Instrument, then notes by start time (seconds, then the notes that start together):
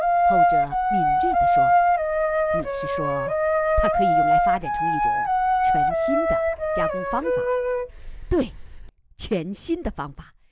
flute
0.00 F5
0.68 F#5
1.33 F5
1.97 D#5
2.64 C#5
3.28 D#5
3.92 F5
4.63 G#5
5.26 F#5
5.90 E5
6.58 D#5
6.89 C#5
7.22 B4